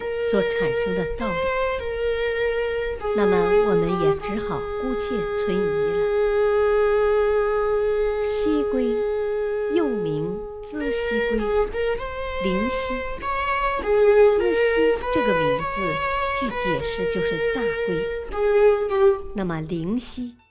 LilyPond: \new Staff \with { instrumentName = "viola" } { \time 4/4 \tempo 4 = 100 ais'2 c''4 ais'4~ | ais'4 gis'4. g'8 gis'4~ | gis'1~ | gis'1~ |
gis'2 ais'4 gis'8 ais'8 | c''2 cis''4 gis'4 | ais'4 b'4 cis''4. b'8 | ais'2~ ais'8 gis'4 g'8 | }